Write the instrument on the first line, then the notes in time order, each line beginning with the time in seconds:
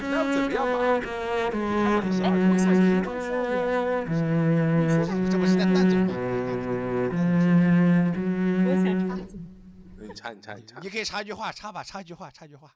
cello
0.00 C#4
0.51 B3
1.04 A#3
1.52 G#3
2.02 F#3
3.04 B3
4.07 E3
5.07 F#3
6.08 B2
7.11 F3
8.15 F#3